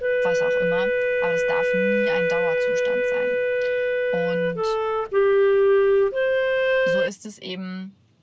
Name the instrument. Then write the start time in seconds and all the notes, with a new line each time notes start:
clarinet
0.00 B4
4.55 A4
5.11 G4
6.11 C5